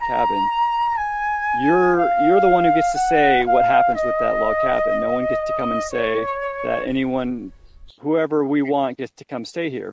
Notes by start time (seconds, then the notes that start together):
0.00 A#5
0.97 G#5
1.95 F5
2.93 F#5
3.45 F5
3.94 D#5
5.90 C#5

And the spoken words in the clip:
cabin, you're you're the one who gets to say what happens with that log cabin. No one gets to come and say that anyone, whoever we want, gets to come stay here.